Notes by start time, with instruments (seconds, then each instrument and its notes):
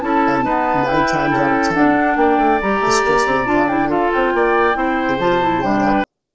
0.00 bassoon C#4, clarinet E4, oboe A4, flute A5
0.43 clarinet B3, bassoon D#4, oboe B4
0.86 bassoon E4, clarinet E4, flute G5
1.30 bassoon C#4, oboe A4
1.74 bassoon D4, clarinet D4, flute F#5
2.16 bassoon A#3, oboe D5, flute G5
2.37 bassoon A3
2.61 bassoon G3, clarinet G4, flute A#5
2.80 bassoon A3
3.04 bassoon A#3
3.26 bassoon C4
3.45 bassoon D4, clarinet F4, flute A5
3.67 clarinet E4, flute G5
3.88 clarinet F4, oboe A4, flute F5
4.12 bassoon C4, flute G5
4.34 bassoon A#3, oboe D5
4.73 bassoon C4, clarinet E4, oboe C5
5.19 bassoon F3, clarinet F4, flute A5
5.41 clarinet E4
5.61 bassoon G3, clarinet D4, flute G5
5.86 oboe B4